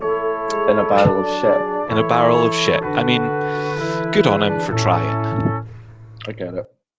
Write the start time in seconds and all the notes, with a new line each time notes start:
0.00 A3 E4 A4 C#5
0.48 G#3
0.91 F#3 D4 D5
1.42 G#4
1.87 E3 E4 A4 C#5
2.82 D3 F#4 B4
3.76 E3 E4
4.22 G#4
4.47 D4
4.70 A2 C#4 E4 A4